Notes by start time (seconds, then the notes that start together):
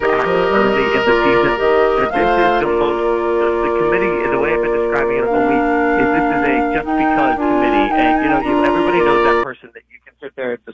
0.00 D#3 G4 A#4 D#5
0.24 F3
0.49 G3
0.79 G#3
1.04 A#3 F4 D5
1.56 D#3 G4 D#5
2.10 A3 F4 C5 F5
2.63 A#3 A#4 D5
5.25 D4 F5
6.82 D#4 G5
7.36 D4 F4 G#5
7.89 D#4 G5
8.16 G#5
8.28 G5
8.40 D4 F4 A#5
8.94 A#3 D5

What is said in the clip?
that happened early in the season, but this is the most the the committee the way I've been describing it all week is this is a just because committee. And you know you everybody knows that person that you can sit there at the